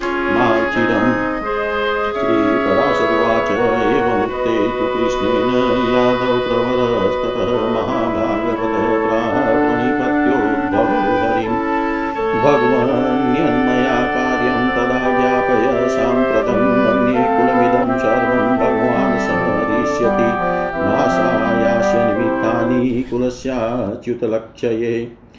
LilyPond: <<
  \new Staff \with { instrumentName = "flute" } { \time 4/4 \tempo 4 = 84 cis''4 dis''2 e''4~ | e''4 fis''4 dis''2~ | dis''2. e''4 | cis''4 fis''2 g''4 |
a''2 fis''2~ | fis''4 g''4 e''4 d''4 | f''4 e''2 d''4~ | d''4 e''4 d''4 c''4 | }
  \new Staff \with { instrumentName = "oboe" } { \time 4/4 gis'2 c''4 cis''4~ | cis''2 b'2~ | b'1 | a'2. b'4 |
a'4 cis''4 d''2~ | d''2~ d''8 c''8 b'4 | a'4 g'4 a'2 | g'1 | }
  \new Staff \with { instrumentName = "clarinet" } { \time 4/4 f'4 dis'4 gis'2~ | gis'4 fis'2.~ | fis'2. e'4~ | e'4 d'2. |
e'4 a'2.~ | a'4 g'2. | c'1 | b4 c'4. b8 e'4 | }
  \new Staff \with { instrumentName = "bassoon" } { \time 4/4 cis'4 c'4 gis4 cis'4 | b4 ais4 b2~ | b2~ b8 a8 gis4 | a4 d4 d'8 cis'8 b4 |
cis'4 a4 d'2~ | d'8 c'8 b4 c'4 g4 | a8 b8 c'8 b8 a8 g8 f8 d8 | g8 f8 e8 f8 g4 c4 | }
>>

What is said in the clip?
माचिरम् श्रीपराशरुवाच एवमुक्ते तु कृष्णेन यादवप्रवरस्ततः महाभागवतः प्राह प्रणिपत्योद्धवो हरिम्। भगवन्यन्मया कार्यं तदा ज्ञापय साम्प्रतं मन्ये कुलमिदं सर्वं भगवान् सहरिष्यति नाशायास्य निमित्तानि कुलस्याच्युतलक्ष्ये